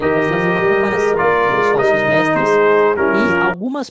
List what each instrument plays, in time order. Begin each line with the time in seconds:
0.00 tuba D#3, trombone G4, horn A#4, trumpet D#5
0.29 tuba F3
0.60 tuba G3
0.90 tuba G#3
1.16 tuba A#3, trombone F4, trumpet D5
1.51 tuba G#3
1.77 tuba G3, trombone D#4, trumpet D#5
2.08 tuba D#3
2.35 tuba G#3, horn G#4, trumpet C5
2.96 tuba G3, trombone C#4, horn E4, trumpet A#4
3.24 tuba F3, horn F4